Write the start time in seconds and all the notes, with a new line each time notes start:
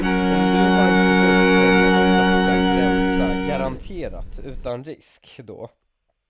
0.00 F#3 C#4 A#4 F#5